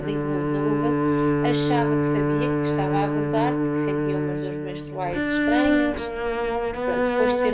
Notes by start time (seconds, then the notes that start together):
0.00 D3
5.14 D4
5.97 A#3
6.74 B3